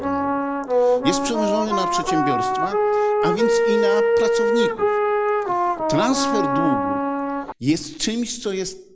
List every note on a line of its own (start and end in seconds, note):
0.00 0.66 C#4
0.66 1.00 B3
1.00 1.32 C#4
1.32 1.66 D#4
1.70 2.04 F4
2.06 2.71 F#4
2.71 3.38 G#4
3.38 4.74 A#4
4.78 5.46 G#4
5.46 5.77 F4
5.77 6.10 D#4
6.10 7.46 C#4